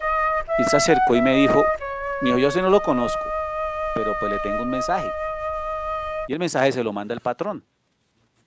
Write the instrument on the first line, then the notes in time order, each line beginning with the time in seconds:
flute
0.00 D#5
0.47 E5
0.87 F#5
1.13 E5
1.31 D#5
1.79 C#5
2.70 D#5